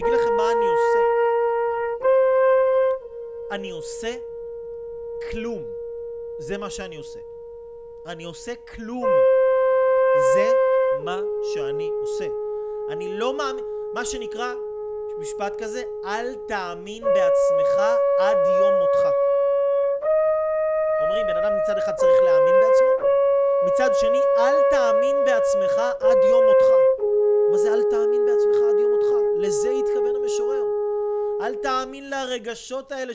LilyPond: \new Staff \with { instrumentName = "horn" } { \time 4/4 \tempo 4 = 60 ais'2 c''4 ais'4~ | ais'1~ | ais'4 c''2 gis'4~ | gis'1~ |
gis'4 cis''2. | dis''2 c''4 cis''4~ | cis''2 c''4 gis'4~ | gis'1 | }